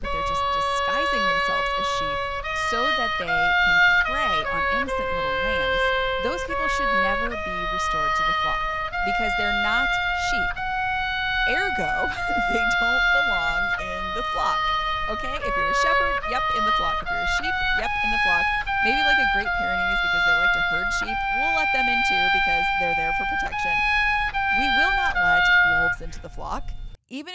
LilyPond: \new Staff \with { instrumentName = "oboe" } { \time 4/4 \tempo 4 = 74 cis''2. dis''4 | f''4 dis''8 cis''8 c''2 | cis''4 dis''2 f''4~ | f''4 fis''2 f''4~ |
f''4 dis''2 cis''4 | dis''4 f''8 fis''8 gis''4 g''4 | f''2 g''2~ | g''4 gis''4 g''4 f''4 | }